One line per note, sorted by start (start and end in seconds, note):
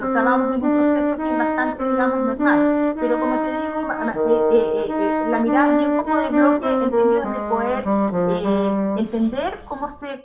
0.00 0.59 C4
0.61 1.17 D4
1.17 1.75 D#4
1.78 2.37 C4
2.37 2.95 D4
2.95 4.12 D#4
4.13 4.87 D#3
4.87 5.45 D#4
5.45 6.04 D4
6.05 6.31 D#4
6.31 6.60 D4
6.61 6.91 C4
6.91 7.20 A#3
7.23 7.82 G#3
7.84 8.11 G3
8.11 8.40 F3
8.43 9.01 G3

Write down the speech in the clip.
o sea, vamos en un proceso que es bastante, digamos, normal. Pero como te digo, la mirada es bien como de bloque en términos de poder eh, entender cómo se